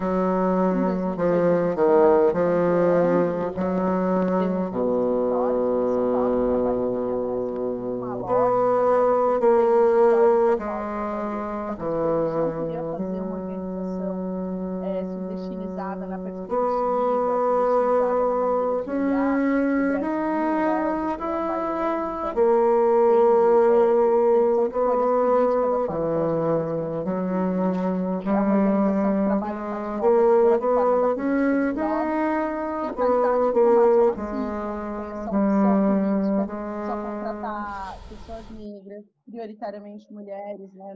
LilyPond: \new Staff \with { instrumentName = "bassoon" } { \time 4/4 \tempo 4 = 51 fis4 f8 dis8 f4 fis4 | b,2. b4 | ais4 gis4 e4 fis4~ | fis2 b2 |
cis'4 dis'4 e'4 ais4~ | ais4 b4 e4 fis4 | g4 gis8 ais8 b8 cis'8 dis'4 | b8 ais8 gis4 g4 gis4 | }